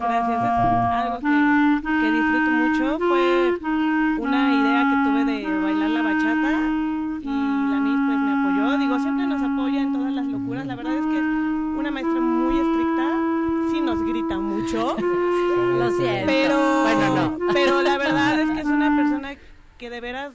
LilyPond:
\new Staff \with { instrumentName = "clarinet" } { \time 4/4 \tempo 4 = 100 ais2 d'4 dis'4~ | dis'4 f'4 dis'4 cis'4~ | cis'4 dis'2. | cis'1~ |
cis'2 dis'2 | e'1~ | e'4 f'2 dis'4~ | dis'4 f'4 dis'4 d'4 | }